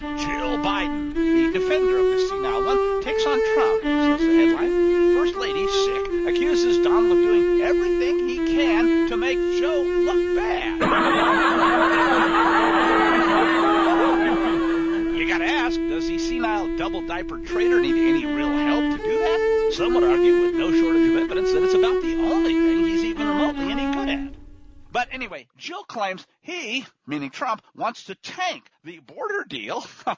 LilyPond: \new Staff \with { instrumentName = "viola" } { \time 4/4 \tempo 4 = 79 d'4. e'8 fis'4 g'4 | a'4 d'8 e'8 f'4 g'4 | f'2. e'4 | f'2 e'2~ |
e'1~ | e'2. f'8 e'8 | d'4 a'4 f'4 e'4 | fis'4 e'4. d'8 cis'4 | }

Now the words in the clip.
Jill Biden, the defender of the senile one, takes on Trump, says the headline. First Lady, sick, accuses Donald of doing everything he can to make Joe look bad. you gotta ask, does the senile double diaper traitor need any real help to do that? Some would argue, with no shortage of evidence, that it's about the only thing he's even remotely any good at. But anyway, Jill claims he, meaning Trump, wants to tank the border deal